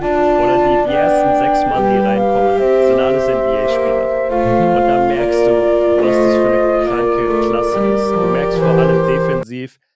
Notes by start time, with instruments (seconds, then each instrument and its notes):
0.00 double bass D4, viola F4, horn D5, flute A5
0.86 double bass B3, viola D4, flute G5
1.73 double bass G3, viola G4, horn B4
2.15 flute F5
2.58 double bass C4, horn C5, flute E5
3.66 double bass A#3
4.29 double bass A3, viola F4, flute F5
5.12 double bass A#3, horn A#4, flute D5
6.00 double bass A3, horn C5, flute D#5
6.84 double bass A#3, horn A#4, flute D5
7.28 double bass A3
7.72 double bass G3, viola G4
8.14 double bass F3
8.56 double bass E3, flute C5